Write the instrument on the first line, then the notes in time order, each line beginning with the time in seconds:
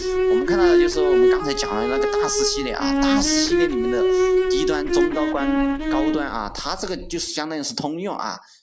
viola
0.00 F#4
0.45 F4
0.93 F#4
1.39 G#4
2.79 C#4
3.24 D#4
3.48 F4
3.69 F#4
4.88 F4
5.12 D#4
5.36 C#4
5.79 D#4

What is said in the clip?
我们看到的就是我们刚才讲了那个大师系列啊，大师系列里面的低端、中高端、高端啊，它这个就是相当于是通用啊，